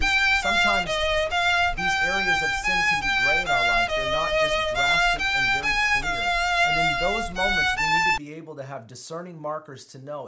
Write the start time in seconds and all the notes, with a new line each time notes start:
0.01 G5
0.42 F5
0.86 D#5
1.30 F5
1.77 G5
2.63 G#5
3.01 G5
3.46 F5
3.88 D#5
4.74 F5
5.19 G5
5.62 G#5
6.02 F5
7.35 F#5
7.77 A5